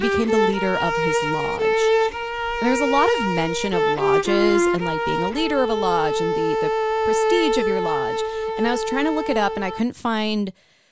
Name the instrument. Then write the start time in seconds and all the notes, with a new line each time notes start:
violin
0.00 G4
0.27 A4
0.53 A#4
1.58 A4
2.11 A#4
3.71 A4
3.98 G4
4.25 F4
4.79 A#4
5.35 A4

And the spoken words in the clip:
became the leader of his lodge. And there's a lot of mention of lodges and like being a leader of a lodge and the the prestige of your lodge. And I was trying to look it up, and I couldn't find